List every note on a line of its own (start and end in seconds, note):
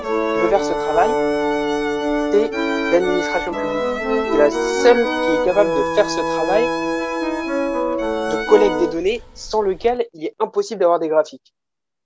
0.00 0.52 A3
0.00 0.53 E4
0.00 3.47 A4
0.00 0.52 C#5
0.53 1.99 D3
0.53 2.50 D4
0.53 2.51 F#5
1.99 2.48 D4
2.50 3.00 C#4
2.50 2.99 E4
2.50 2.99 G5
2.99 3.74 D4
2.99 3.51 D4
2.99 3.49 F#5
3.51 4.00 G#3
3.51 3.98 B4
3.51 4.51 E5
3.76 4.01 B3
3.98 4.51 A3
3.98 4.26 C4
3.98 4.23 A4
4.25 4.73 E4
4.25 4.47 G4
4.47 5.00 A#3
4.47 4.97 F#4
4.47 5.47 F#5
4.73 4.98 C#4
5.00 5.47 B3
5.00 5.50 D#4
5.00 7.45 B4
5.47 6.96 E3
5.47 8.44 E4
5.47 7.95 G#5
6.98 7.20 E4
7.20 7.45 D#4
7.45 7.70 C#4
7.45 8.44 C#5
7.72 7.97 B3
7.98 8.45 A3
7.98 8.97 F#5
8.44 8.94 B3
8.44 8.94 D#4
8.44 8.71 B4
8.71 8.96 A4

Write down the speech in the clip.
qui peut faire ce travail, c'est l'administration publique. C'est la seule qui est capable de faire ce travail de collecte des données sans lequel il est impossible d'avoir des graphiques.